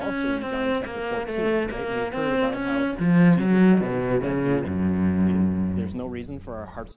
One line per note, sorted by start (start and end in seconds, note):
0.00 0.41 C#4
0.41 0.83 C4
0.85 1.26 A#3
1.26 1.69 A3
1.70 2.12 A#3
2.12 2.53 C4
2.53 2.95 C#4
2.99 3.38 F3
3.38 3.80 F#3
3.80 4.20 B2
4.20 4.62 C#3
4.65 5.92 F#2